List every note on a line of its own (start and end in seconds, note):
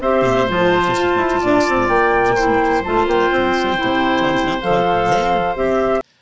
0.00 0.47 C4
0.00 0.48 G4
0.00 1.41 C5
0.00 0.48 E5
0.48 0.94 F3
0.48 2.37 F4
0.48 1.88 A5
0.94 1.17 F4
1.17 1.40 E4
1.41 1.68 D4
1.41 2.35 D5
1.68 1.88 C4
1.88 2.82 A#3
1.88 2.82 G5
2.35 2.84 E4
2.35 6.01 C5
2.84 3.07 A3
2.84 3.76 F4
2.84 3.07 A5
3.07 3.30 A#3
3.07 4.61 G5
3.31 3.78 C4
3.76 4.62 C3
3.76 4.59 E4
4.61 5.56 F3
4.61 5.55 A4
4.61 5.56 F5
5.55 6.01 C4
5.55 6.01 G4
5.55 6.01 E5